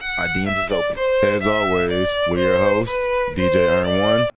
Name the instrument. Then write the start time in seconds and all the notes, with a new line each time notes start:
violin
0.00 F#5
0.45 E5
0.69 D5
0.96 C5
1.40 E5
1.89 D5
2.35 C5
2.86 B4
3.37 C5
3.84 D5